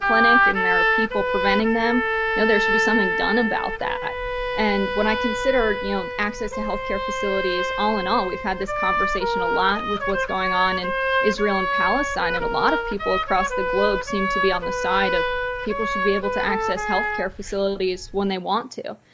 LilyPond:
\new Staff \with { instrumentName = "oboe" } { \time 4/4 \tempo 4 = 111 g'4 a'4 b'4 a'4~ | a'2. b'4~ | b'1 | c''1 |
d''4 ais'4 dis''8 cis''16 c''16 cis''4 | c''4 cis''4. b'8 ais'4 | dis''8 cis''8 b'4 cis''4 b'4~ | b'4 cis''4 b'8 a'8 gis'4 | }